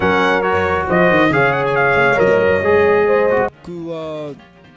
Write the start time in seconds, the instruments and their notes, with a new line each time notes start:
0.00 tuba F#3, trombone C#4, horn A#4, trumpet F#5
0.42 trombone F#4, trumpet C#5
0.87 tuba F3, horn C5, trumpet D#5
1.10 tuba D#3
1.29 tuba C#3, trombone G#4, horn C#5, trumpet F5
1.52 trumpet F#5
1.65 trumpet G#5
1.75 trumpet F5
2.16 tuba F#3, trombone A#4, trumpet D#5
2.62 tuba G#3, trombone G#4
3.07 horn C5
3.30 trombone F#4